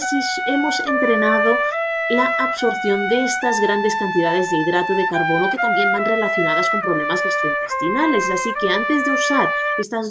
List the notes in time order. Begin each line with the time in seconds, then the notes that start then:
0.00 F#5
0.86 D5
1.71 E5
2.58 F#5
3.41 A5
5.13 G5
5.57 F5
5.98 E5
6.81 D5
7.69 C5
8.55 D5